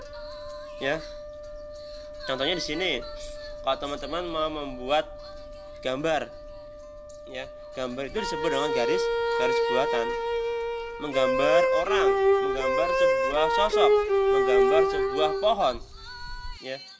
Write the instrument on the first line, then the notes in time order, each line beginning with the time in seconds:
violin
0.00 D5
8.15 A#4
11.11 C5
11.86 G4
12.59 C5
13.33 A#4
13.71 G#4
14.08 G4